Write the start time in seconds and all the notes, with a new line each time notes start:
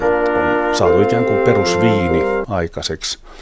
0.00 A#3 D4 F4 A#4
0.80 A3 C4 F5
1.22 G4
1.62 F3 A4
2.05 G3 A#4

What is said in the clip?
on saatu ikään kuin perusviini aikaiseksi,